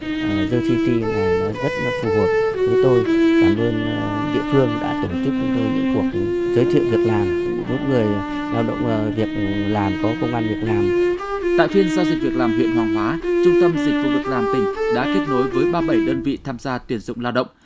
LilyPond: \new Staff \with { instrumentName = "viola" } { \time 4/4 \tempo 4 = 118 dis'4 e'4 a'4 b'4 | a'4 fis'4 e'4 d'4~ | d'2 c'2 | f'2. d'4~ |
d'2 dis'2~ | dis'4 f'4 g'8 f'8 dis'4 | e'2 f'4 d'4 | g'4 a'8 d'8 g'8 f'8 e'4 | }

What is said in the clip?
ờ, The City này nó rất là phù hợp với tôi cảm ơn ờ, địa phương đã tổ chức tôi những cuộc giới thiệu việc làm giúp người lao động ờ, việc làm có công an việc làm Tại phiên giao dịch việc làm huyện Hoàng Hóa, Trung tâm Dịch vụ Việc làm tỉnh đã kết nối với 37 đơn vị tham gia tuyển dụng lao động